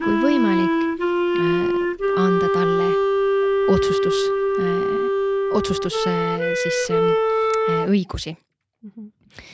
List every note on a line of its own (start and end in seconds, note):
0.00 0.97 E4
0.97 1.96 F4
1.99 5.91 G4
5.91 6.38 A4
6.38 6.87 B4
6.89 7.87 A4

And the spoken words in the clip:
kui võimalik äh, anda talle otsustus, äh, otsustus siis õigusi